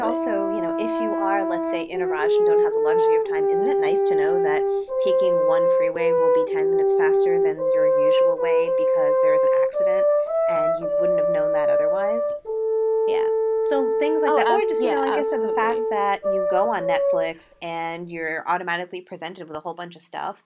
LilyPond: \new Staff \with { instrumentName = "horn" } { \time 4/4 \tempo 4 = 111 e'2.~ e'8 fis'8 | gis'4 a'4 g'2~ | g'4 c''2 b'4 | g'2 c''4. b'8 |
c''2 d''4 e''4 | d''2. a'4~ | a'1~ | a'2 d''4 cis''4 | }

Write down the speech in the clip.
also you know, if you are, let's say, in a rush and don't have the luxury of time, isn't it nice to know that taking one freeway will be ten minutes faster than your usual way because there is an accident and you wouldn't have known that otherwise? Yeah. So things like Oh, that, or just you yeah, know, like I said, the fact that you go on Netflix and you're automatically presented with a whole bunch of stuff